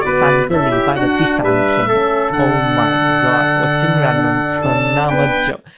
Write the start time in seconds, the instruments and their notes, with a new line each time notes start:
0.00 tuba B3, horn F#4, trumpet B4, oboe D5
0.49 tuba C#4, horn E4, trumpet A4, oboe E5
0.71 trumpet G4
0.94 tuba D4, horn D4, trumpet F#4, oboe F#5
1.42 tuba G3, trumpet B4, oboe E5
1.86 tuba A3, horn C#4, trumpet A4
2.30 tuba D3, horn D4, oboe F#5
4.15 tuba D4
4.61 tuba C#4, oboe A5
5.08 tuba B3, trumpet B4, oboe G5